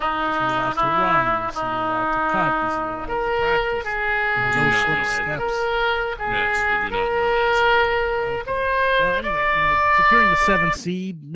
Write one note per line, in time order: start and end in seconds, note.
0.00 0.75 D#4
0.75 1.52 E4
1.54 3.08 D#4
3.08 3.84 A#4
3.84 5.38 G#4
5.38 6.15 A#4
6.19 6.90 G#4
6.90 8.44 A#4
8.46 9.22 C5
9.22 10.76 D5